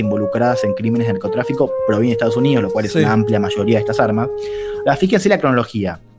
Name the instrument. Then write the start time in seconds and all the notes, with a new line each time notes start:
horn
0.00 C#5
0.42 C5
0.83 A#4
1.23 A4
1.42 A#4
1.66 C5
2.03 A#4
2.84 G#4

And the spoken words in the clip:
involucradas en crímenes de narcotráfico provienen de Estados Unidos, lo cual es Sí. una amplia mayoría de estas armas. Ahora, fíjense la cronología.